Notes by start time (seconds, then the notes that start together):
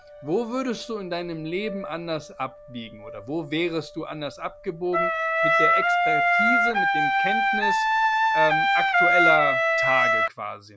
0.00 D5
4.92 E5
5.82 F5
6.74 G5
7.61 A5
8.50 G5
8.93 F5
9.38 E5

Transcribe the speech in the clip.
wo würdest du in deinem Leben anders abbiegen oder wo wärest du anders abgebogen mit der Expertise, mit dem Kenntnis ähm, aktueller Tage quasi?